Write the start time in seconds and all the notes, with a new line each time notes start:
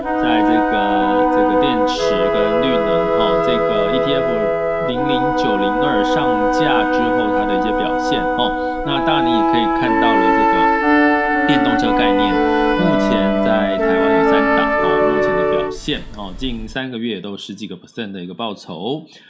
0.00 D#4 B4 F#5
0.98 B3
1.95 E3 G#4 E5
4.92 B3 D#4 F#5
8.82 E4 G#5
9.82 C#4 A4 A5
10.80 D4 F#5
11.33 C#4
11.81 B3 B4
12.29 A3
12.75 G3 E5
13.77 A3 C#4 A4
14.24 D5
14.76 D3 F#4